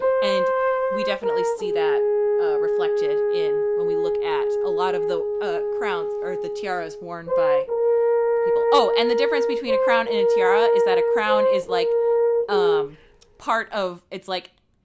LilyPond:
\new Staff \with { instrumentName = "horn" } { \time 4/4 \tempo 4 = 149 c''2. ais'4 | gis'1~ | gis'1~ | gis'1~ |
gis'2 c''4 ais'4~ | ais'1 | c''4 ais'2. | c''4 ais'2 gis'4 | }